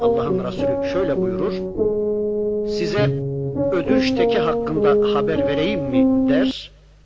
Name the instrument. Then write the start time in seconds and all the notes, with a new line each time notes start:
tuba
0.00 A#3
0.27 F#3
0.58 C#4
1.14 F#3
1.77 G#3
2.97 C#3
3.55 C#4
3.87 C4
4.16 A#3
4.74 G#3
5.34 C#4
5.92 C4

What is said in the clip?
Allah'ın Resulü şöyle buyurur. Size ödünç teke hakkında haber vereyim mi der.